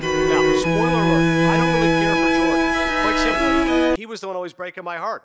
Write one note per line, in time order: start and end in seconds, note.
0.00 0.61 D#3
0.00 0.63 F#4
0.00 2.73 B4
0.00 0.63 B5
0.63 2.15 E3
0.63 2.75 E4
0.63 3.96 G#5
2.15 2.88 E4
2.73 3.36 B4
2.73 3.65 E5
2.88 3.34 D#4
3.36 3.67 C#4
3.36 3.96 E4
3.67 3.96 B3
3.67 3.96 D#5